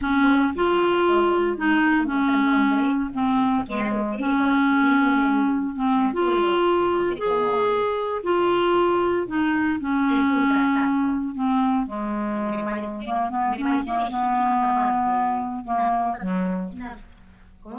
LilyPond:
\new Staff \with { instrumentName = "clarinet" } { \time 4/4 \tempo 4 = 115 cis'4 f'2 dis'4 | cis'2 c'4 gis4 | cis'2. c'8. f'16~ | f'4.~ f'16 gis'2 f'16~ |
f'4.~ f'16 dis'4 cis'4~ cis'16~ | cis'4.~ cis'16 c'4 gis4~ gis16~ | gis4 ais8 b8 cis'8 ais8 b4~ | b2 ais4 fis4 | }